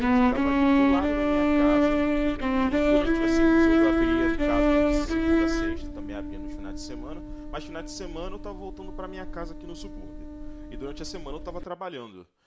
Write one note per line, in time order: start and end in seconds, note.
0.00 0.34 B3
0.36 1.02 C#4
1.02 2.37 D4
2.40 2.72 C4
2.72 3.05 D4
3.05 4.38 E4
4.38 5.05 D4
5.09 5.76 E4
5.76 11.64 D4